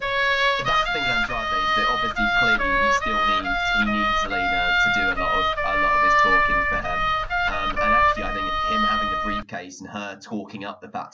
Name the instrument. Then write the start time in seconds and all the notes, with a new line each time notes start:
oboe
0.00 C#5
0.64 D#5
0.85 F5
1.28 D#5
2.15 F5
2.58 C#5
3.00 D#5
3.43 F5
3.85 D#5
4.29 F5
5.15 D#5
5.56 D5
6.82 D#5
7.29 F5
7.51 D#5
7.75 D5
8.15 D#5